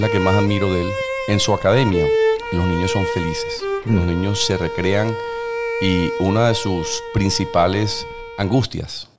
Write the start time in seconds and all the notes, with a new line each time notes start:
0.00 A#4
0.47 C5
1.68 A#4
1.92 A4
2.39 A#4
3.59 G4
3.86 A#4